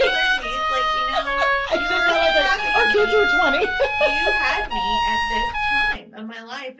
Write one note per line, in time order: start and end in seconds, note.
0.00 0.41 F#5
0.42 1.25 D#5
1.25 1.67 C#5
1.72 2.13 F5
2.13 2.56 G5
2.57 2.97 G#5
2.97 3.61 F5
3.63 3.82 F#5
3.82 4.68 G#5
4.70 5.53 A#5
5.53 5.96 G#5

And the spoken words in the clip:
with me. It's like, you know, I you were like, our kids are 20. you had me at this time of my life.